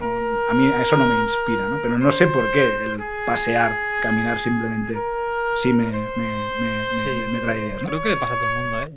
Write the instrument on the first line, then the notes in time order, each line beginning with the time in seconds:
oboe
0.00 A#4
1.99 C5
2.98 G#4
4.93 A#4
5.92 C5
7.87 C#5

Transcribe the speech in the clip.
un- a mí eso no me inspira, ¿no? Pero no sé por qué el pasear, caminar simplemente sí me, me- me- Sí, me trae ideas, ¿no? Creo que le pasa a todo el mundo, ¿eh?